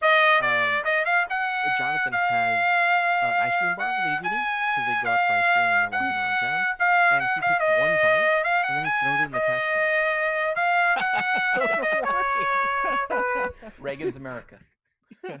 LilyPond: \new Staff \with { instrumentName = "trumpet" } { \time 4/4 \tempo 4 = 142 dis''4 d''4 dis''8 f''8 fis''4~ | fis''4 f''2.~ | f''4 fis''4 gis''2 | f''2 fis''2 |
f''4 fis''8 f''8 dis''2 | f''8 fis''8 gis''4 dis''2~ | dis''4 f''4 fis''4. e''8 | dis''8 cis''2~ cis''8 b'4 | }